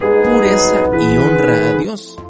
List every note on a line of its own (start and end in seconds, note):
0.00 0.44 G#3
0.00 1.85 B3
0.00 0.93 D#4
0.00 0.90 G#4
0.44 0.90 F#3
0.92 1.36 E3
0.92 1.85 G#4
0.92 1.84 B4
1.36 1.82 D#3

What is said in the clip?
pureza y honra a Dios.